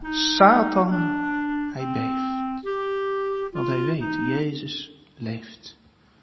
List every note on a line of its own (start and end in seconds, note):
0.02 0.87 D#4
0.87 1.75 D4
1.75 2.63 C4
2.63 3.51 G4
3.52 3.96 F4
3.98 4.42 D#4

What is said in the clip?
Satan, hij beeft. Want hij weet, Jezus leeft.